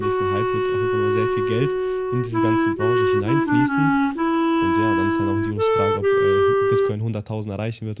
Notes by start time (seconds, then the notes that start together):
0.00 F#4
2.31 E4
2.75 F#4
3.24 E4
3.46 D4
3.66 C#4
4.15 E4
5.55 A4
6.00 G4